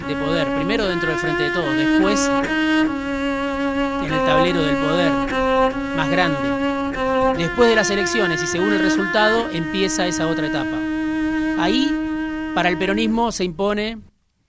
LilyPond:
\new Staff \with { instrumentName = "cello" } { \time 4/4 \tempo 4 = 147 cis'2 f'2 | dis'4 cis'4 dis'4 cis'4~ | cis'2 c'4 cis'4~ | cis'4 c'4 cis'2~ |
cis'4 c'4 f'2~ | f'4 dis'4 f'4 dis'4~ | dis'1~ | dis'1 | }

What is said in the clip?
de poder. Primero dentro del frente de todos, después en el tablero del poder más grande. Después de las elecciones y según el resultado empieza esa otra etapa. Ahí, para el peronismo se impone